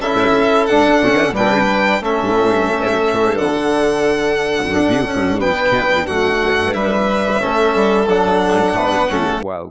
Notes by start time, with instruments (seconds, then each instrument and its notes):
0.00 bassoon C#4, trombone E4, violin A4 E5
0.66 bassoon D4, trombone D4, violin F#5
1.01 trombone C#4
1.32 bassoon G3, trombone D4, violin B4 G5
2.00 bassoon A3, trombone C#4, violin A4 E5
3.35 bassoon D3, trombone D4, violin F#5
4.72 bassoon D4
5.04 bassoon C#4
5.38 bassoon B3, violin B4 G5
6.06 bassoon A3, violin F#4 F#5
6.73 bassoon G3, violin B4 E5
7.39 bassoon A3, trombone C#4, violin A4
7.74 bassoon G3
8.07 bassoon F#3, trombone D4, violin F#5
8.76 bassoon B3, violin B4
9.08 bassoon A3, trombone C#4, violin A4